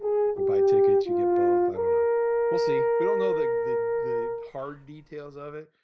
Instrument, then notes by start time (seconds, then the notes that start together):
horn
0.00 G#4
0.36 G4
1.05 F4
1.75 A#4